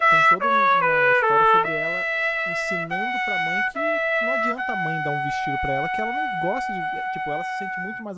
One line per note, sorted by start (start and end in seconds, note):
0.00 0.38 E5
0.40 0.81 C#5
0.81 1.22 B4
1.22 1.63 A4
1.64 2.88 E5
2.89 3.72 F#5
3.74 4.56 E5
4.56 8.07 F#5